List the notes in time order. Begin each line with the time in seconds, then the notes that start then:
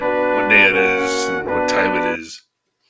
0.00 B3 D4 F#4 B4
0.70 A#3 C#4 F#5
1.46 B3 D4 B4